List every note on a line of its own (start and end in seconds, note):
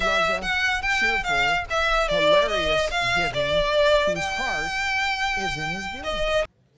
0.00 0.41 E5
0.41 0.81 F#5
0.81 1.23 G5
1.23 1.65 F5
1.70 2.08 E5
2.08 2.48 D5
2.48 2.90 D#5
2.90 3.32 F5
3.34 4.15 D5
4.15 6.02 G5
6.03 6.45 D#5